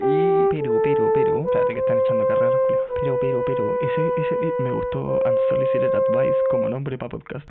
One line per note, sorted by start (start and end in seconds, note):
0.00 0.57 G4
0.58 1.44 A4
1.44 1.73 B4
1.73 2.88 C5
2.88 5.05 B4
5.05 6.77 C5